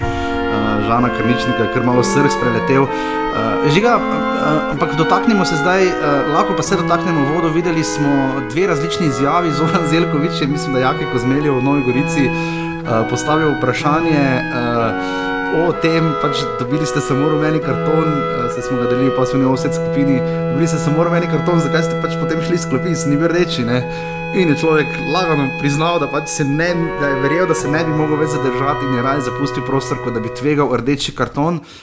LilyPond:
<<
  \new Staff \with { instrumentName = "oboe" } { \time 4/4 \tempo 4 = 63 ais'4 c''4 cis''4 dis''4 | f''4 fis''8 f''8 dis''4 cis''4 | b'4 e''2 fis''4 | gis''4. fis''4 gis''4 fis''8~ |
fis''8 e''4 dis''4 e''4 dis''8~ | dis''8 e''2.~ e''8~ | e''4 gis''2. | cis''4 dis''2. | }
  \new Staff \with { instrumentName = "flute" } { \time 4/4 f'2 a'8 ais'8 a'8 ais'8 | c''4 ais'8 gis'8 fis'8 b'8 gis'4~ | gis'4 b'2.~ | b'2.~ b'8 ais'8~ |
ais'8 b'2.~ b'8~ | b'1~ | b'1 | ais'4 b'2. | }
  \new Staff \with { instrumentName = "clarinet" } { \time 4/4 cis'4 f'2 dis'8 cis'8 | c'4 cis'4 dis'4 e'4 | dis'4 gis'2 fis'4~ | fis'8 e'4 dis'4 e'8 dis'8 cis'8~ |
cis'8 gis'4 fis'4 gis'4 fis'8~ | fis'8 gis'2.~ gis'8~ | gis'1 | fis'1 | }
  \new Staff \with { instrumentName = "double bass" } { \time 4/4 ais4 a4 g8 f8 c'8 ais8 | a4 ais4 b4 e8 fis8 | gis4. fis8 e4. dis8~ | dis8 e4 b,4 e4 fis8~ |
fis8 gis8 ais8 b4 e4 b8~ | b8 e2.~ e8~ | e1 | fis4 b,2. | }
>>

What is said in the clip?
uh, Žana Krničnika, kar malo src preletel. Uh, žiga, uh, ampak dotaknemo se zdaj, uh, lahko pa se dotaknemo vodo. Videli smo dve različni izjavi, Zoran Zelkovič, mislim, da Jake Kozmeljev v Novi Gorici uh, postavil vprašanje. Uh, o tem, pač dobili ste samo rumeni karton, uh, se smo ga delili v pasovni osed skupini, dobili ste samo rumeni karton, zakaj ste pač potem šli sklopi, se ni bil reči. Ne? In je človek lagano priznal, da, pač ne, da je verjel, da se ne bi mogel več zadržati in je raje zapustil prostor, kot da bi tvegal rdeči karton.